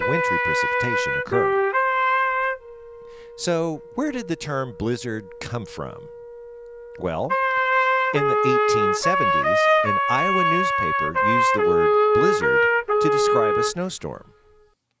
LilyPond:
\new Staff \with { instrumentName = "trumpet" } { \time 4/4 \tempo 4 = 140 b'2. g'4 | c''2 ais'2~ | ais'1~ | ais'1~ |
ais'4 c''2 gis'4~ | gis'4 cis''4 dis''4 cis''4~ | cis''2 c''4 gis'4~ | gis'4 ais'4 gis'2 | }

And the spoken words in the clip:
wintry precipitation occur. So, where did the term blizzard come from? Well, In the 1870s, an Iowa newspaper used the word blizzard to describe a snowstorm.